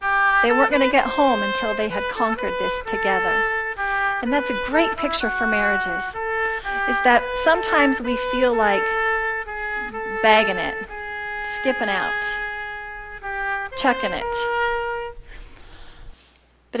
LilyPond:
\new Staff \with { instrumentName = "oboe" } { \time 4/4 \tempo 4 = 127 g'4 a'8 b'8 c''2 | b'8 a'8 b'4 a'2 | g'4 b'4 a'8 e'8 fis'4~ | fis'4 a'4 g'4 b'4 |
a'4 b'4 a'2 | gis'4 a'2 gis'4~ | gis'1 | g'4 c''4 ais'2 | }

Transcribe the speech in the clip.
They weren't going to get home until they had conquered this together. And that's a great picture for marriages is that sometimes we feel like bagging it, skipping out, chucking it. But